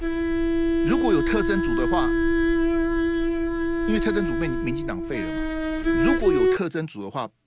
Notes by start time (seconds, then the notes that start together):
0.00 E4
5.12 D#4
5.84 E4
6.21 F#4